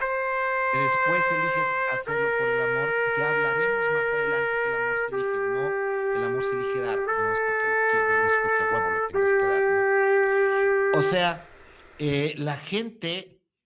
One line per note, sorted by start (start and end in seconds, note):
0.00 2.03 C5
2.07 5.11 A#4
5.11 7.06 G4
7.06 9.10 A4
9.14 11.17 G4